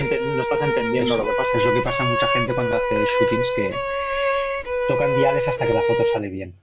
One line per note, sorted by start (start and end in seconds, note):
0.00 1.23 A#4
1.23 1.85 B4
1.87 2.47 C#5
2.47 3.71 B4
3.71 4.64 C#5
4.65 5.57 B4
5.57 6.18 A#4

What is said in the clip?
estás entendiendo lo que pasa. Es lo que pasa a mucha gente cuando hace shootings que tocan diales hasta que la foto sale bien.